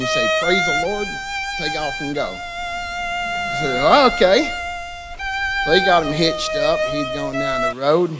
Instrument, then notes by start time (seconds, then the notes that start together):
violin
0.00 D#5
0.42 F5
0.84 G5
2.14 F5
5.18 G5
6.02 D#5
7.33 E5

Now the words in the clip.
you say "Praise the Lord," take off and go. He said, oh, "Okay." So he got him hitched up. He's going down the road.